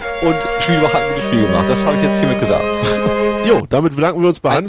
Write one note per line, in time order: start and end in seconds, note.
0.00 1.19 A#3
0.00 2.40 A#4
0.00 2.41 C#5
0.00 1.20 F5
1.19 2.39 G3
1.19 3.60 D#5
2.40 3.60 G#3
2.40 3.60 G#4
2.40 3.60 C5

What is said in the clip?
und Schiedebach hat ein gutes Spiel gemacht. Das habe ich jetzt hiermit gesagt. Jo, damit bedanken wir uns bei Hans.